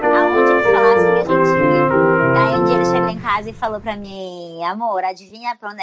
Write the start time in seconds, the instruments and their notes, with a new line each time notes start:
0.00 tuba A#3, trombone D4, horn F4, trumpet D5
0.32 tuba A3, trombone C4
0.62 tuba G3, trombone A#3, horn A#4
0.94 tuba F3, horn A4
1.24 tuba E3, trombone C4, horn G4, trumpet C5
1.56 tuba D3, horn F4
1.89 tuba E3, horn G4, trumpet A#4
2.18 tuba C3, horn E4
2.50 tuba F3, horn F4, trumpet A4